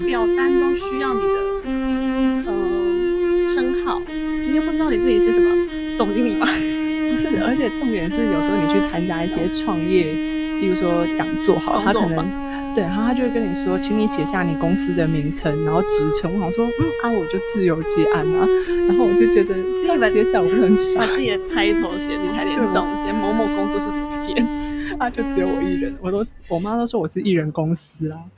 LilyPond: \new Staff \with { instrumentName = "viola" } { \time 4/4 \tempo 4 = 74 f'4 g'4 c'4 f'4~ | f'4 dis'4 f'4 dis'4~ | dis'2 d'4 dis'4~ | dis'2. cis'4~ |
cis'2. gis'4 | ais'2 gis'8 fis'8 f'4 | fis'2~ fis'8 e'8 d'4~ | d'2. cis'4 | }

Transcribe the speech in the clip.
表单都需要你的呃称号，你又不知道你自己是什么总经理吗？不是，而且重点是有时候你去参加一些创业。例如说讲座好，他可能对，然后他就会跟你说，请你写下你公司的名称，然后职称。我想说，嗯啊，我就自由接案啊。然后我就觉得，这样写起来我不是很傻，把自己的 title 写厉害点，总监某某工作室总监，啊，就只有我一人。我都我妈都说我是艺人公司啊。